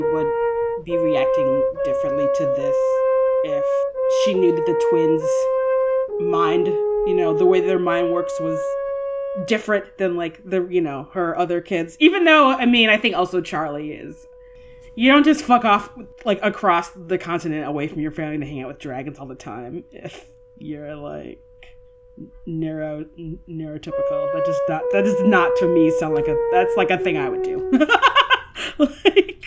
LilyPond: \new Staff \with { instrumentName = "horn" } { \time 4/4 \tempo 4 = 69 ais'4 c''4 cis''4 c''4 | cis''8 c''8 ais'4 c''4 gis'4~ | gis'4 cis''2 b'4~ | b'1~ |
b'1~ | b'1~ | b'2.~ b'8 cis''8~ | cis''8 b'4. ais'4 fis'4 | }